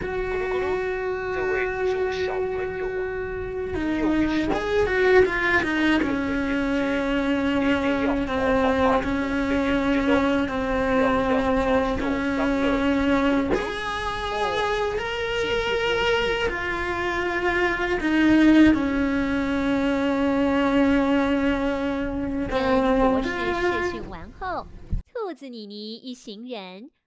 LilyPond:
\new Staff \with { instrumentName = "cello" } { \time 4/4 \tempo 4 = 80 fis'1~ | fis'4 dis'4 gis'8 fis'8 f'8 dis'8 | cis'2. c'4 | cis'2 c'2 |
cis'2 gis'2 | ais'2 f'2 | dis'4 cis'2.~ | cis'2 c'4 f'4 | }